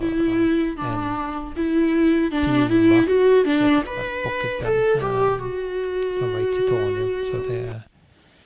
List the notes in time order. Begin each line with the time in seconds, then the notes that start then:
0.00 E4
0.76 D4
1.56 E4
2.31 D4
2.69 E4
3.06 F#4
3.44 D4
3.85 B4
4.64 A4
5.00 G4
5.38 F#4